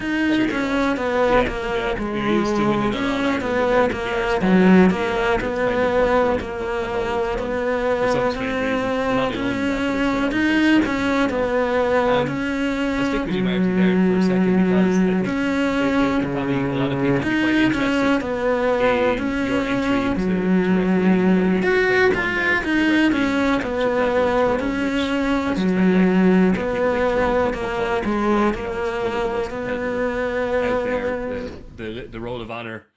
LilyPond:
\new Staff \with { instrumentName = "cello" } { \time 4/4 \tempo 4 = 61 dis'8 cis'8 b8 ais8 gis4 cis'8 b8 | ais8 fis8 ais8 b4 ais4 b8~ | b8 c'4 cis'4 dis'8 cis'8 b8~ | b8 cis'4 fis2 cis'8~ |
cis'8 cis4 dis'8 cis'8 b4 cis'8~ | cis'8 fis4. fis'8 f'8 dis'8 cis'8 | b4 cis'4 fis4 b4 | ais8 gis8 ais4 b2 | }